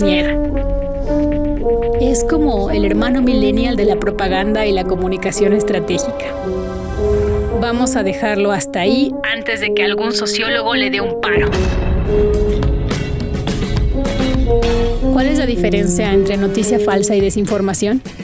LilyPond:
\new Staff \with { instrumentName = "tuba" } { \time 4/4 \tempo 4 = 112 d'4 cis'4 d'4 ais4~ | ais4 dis'8 cis'8 c'4 gis4 | cis'4 fis4 gis4 cis'4 | fis4 gis4 ais8 c'8 cis'4~ |
cis'8 c'8 cis'4 gis4. cis'8 | c'8 ais8 gis8 fis4 gis4 cis8~ | cis2 cis'8 c'8 ais4 | c'4 f4 g4 gis4 | }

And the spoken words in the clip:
niega. Es como el hermano millennial de la propaganda y la comunicación estratégica. Vamos a dejarlo hasta ahí antes de que algún sociólogo le dé un paro. ¿Cuál es la diferencia entre noticia falsa y desinformación?